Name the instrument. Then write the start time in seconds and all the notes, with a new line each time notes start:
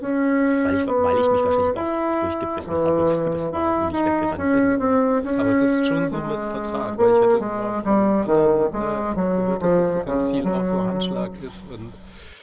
bassoon
0.00 C#4
0.87 B3
1.74 E4
2.66 E3
3.52 E4
3.91 D#4
4.37 C#4
4.79 C4
5.23 C#4
6.11 G#3
6.97 A#3
7.39 G#3
7.84 G3
8.26 D#3
8.72 G#3
9.15 F#3
9.60 F3
10.04 C#3
10.43 F#3